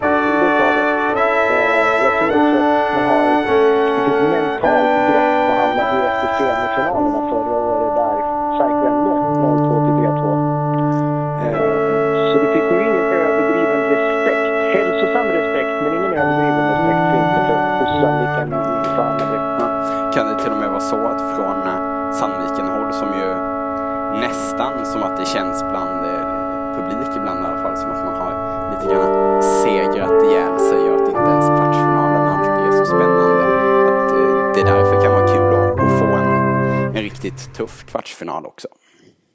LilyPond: <<
  \new Staff \with { instrumentName = "trumpet" } { \time 4/4 \tempo 4 = 52 d''4 e''4 fis''2 | g''2 fis''2~ | fis''2 e''2~ | e''2 fis''2 |
e''1~ | e''1~ | e''2. d''4~ | d''2. c''4 | }
  \new Staff \with { instrumentName = "horn" } { \time 4/4 a'1 | b'4 a'2.~ | a'1~ | a'1~ |
a'1~ | a'1~ | a'4 ais'4 a'8 g'8 f'4 | g'8 a'8 g'4. f'8 e'4 | }
  \new Staff \with { instrumentName = "trombone" } { \time 4/4 fis'4 e'4 d'4 cis'4 | d'4 e'4 d'2~ | d'2 cis'2~ | cis'2 d'2 |
cis'1~ | cis'1~ | cis'4 d'4 cis'4 d'4~ | d'8 c'4. b4 g4 | }
  \new Staff \with { instrumentName = "tuba" } { \time 4/4 d'4 cis'4 d'4 a4 | b4 cis'4 d'2 | d2 a2~ | a2 d8 e8 fis8 d8 |
a1~ | a1~ | a4 g4 a4 d4 | g8 f8 g4 g,4 c4 | }
>>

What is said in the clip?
det tar vi. Eh, jag tror också att man har ett litet mentalt grepp på Hammarby efter semifinalerna förra året där SAIK vände 0-2 till 3-2. Eh, så det finns nog ingen överdriven respekt. Hälsosam respekt, men ingen överdriven respekt finns det för, hos Sandviken för Hammarby. Ja. Kan det till och med vara så att från eh, Sandviken-håll som ju nästan som att det känns bland eh, publik ibland i alla fall, som att man har lite grann segrat ihjäl sig och att inte ens kvartsfinalen alltid är så spännande. Att eh, det därför kan vara kul att, att få en, en riktigt tuff kvartsfinal också.